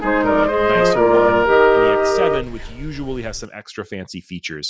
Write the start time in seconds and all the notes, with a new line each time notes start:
0.00 G#3 D#4 G#4 C5
0.24 A#4 D5
0.46 G#4 C5 D#5
0.74 F3
0.94 A#3 F4 A#4 D5
1.21 A#2
1.45 D#3 G4 D#5